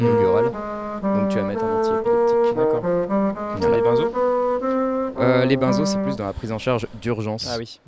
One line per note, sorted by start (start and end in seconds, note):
0.00 0.51 A#3
0.52 1.01 G#3
1.01 1.52 G3
1.53 2.03 A3
2.03 2.54 A#3
2.54 2.79 D#3
2.82 3.07 F3
3.08 3.33 G3
3.34 3.59 G#3
3.59 4.10 A#3
4.12 4.60 B3
4.60 5.11 C4
5.14 5.65 C3
5.65 6.16 G3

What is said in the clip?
inaugurale. Donc tu vas mettre un antiépileptique. D'accord. C'est Voilà. des benzos? Les benzos, c'est plus dans la prise en charge d'urgence Ah oui.